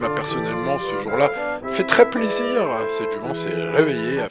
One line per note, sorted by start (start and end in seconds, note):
0.00 0.25 D3
0.00 0.23 F4
0.00 0.78 A4
0.00 1.05 D5
0.27 0.52 E3
0.27 0.51 G4
0.51 0.78 F3
0.51 1.05 F4
0.78 1.05 G3
0.78 1.07 B4
1.06 1.34 A3
1.06 1.34 E4
1.06 1.34 C5
1.06 1.60 F5
1.34 1.61 B3
1.34 1.61 D4
1.34 1.61 D5
1.61 2.15 C4
1.61 4.15 E4
1.61 1.87 G4
1.61 2.15 E5
1.87 2.12 A4
2.12 2.69 G#3
2.12 2.66 B4
2.12 2.65 D5
2.65 3.20 A3
2.65 3.21 A4
2.65 3.18 C5
3.20 4.26 E3
3.20 4.26 G#4
3.20 4.26 B4
4.15 4.26 D4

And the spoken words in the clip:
m'a personnellement ce jour-là fait très plaisir. Cette jument s'est réveillée, a